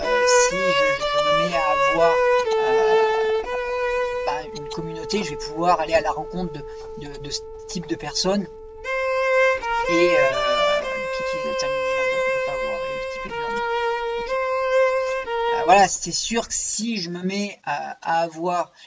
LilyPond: \new Staff \with { instrumentName = "violin" } { \time 4/4 \tempo 4 = 122 b'4 cis''4 d''4 cis''4 | b'4 a'2 b'4~ | b'4 a'2.~ | a'1~ |
a'2 c''4. ais'8 | c''4 d''4 c''2~ | c''2. ais'4~ | ais'4 c''2 ais'4 | }